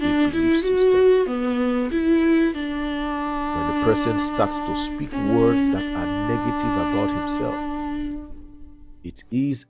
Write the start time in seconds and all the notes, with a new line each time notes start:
0.00 D4
0.33 E4
0.62 F#4
1.26 B3
1.91 E4
2.54 D4
5.12 C#4
5.76 D4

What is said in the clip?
a belief system. When a person starts to speak words that are negative about himself, it is